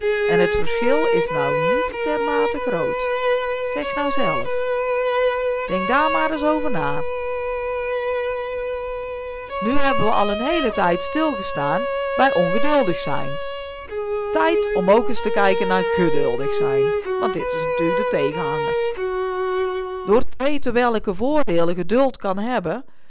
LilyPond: \new Staff \with { instrumentName = "violin" } { \time 4/4 \tempo 4 = 95 gis'4 ais'4 b'4 ais'4 | b'2 cis''4 b'4~ | b'4 cis''4 b'2~ | b'2. cis''4 |
dis''4 cis''2.~ | cis''2 gis'2 | ais'2 gis'4 fis'8 b'8~ | b'4 ais'4 fis'2 | }